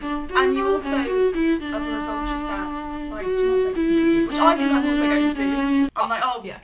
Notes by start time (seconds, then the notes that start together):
0.01 D4
0.29 F#4
0.55 G4
0.82 C#4
1.06 F#4
1.34 E4
1.60 D4
3.20 F#4
3.75 E4
4.31 D4
4.55 C#4
4.81 D4
5.35 C#4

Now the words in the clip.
And you also, as a result of that, applied to more places, didn't you? Which I think I'm also going to do. I'm Oh, like, oh, yeah.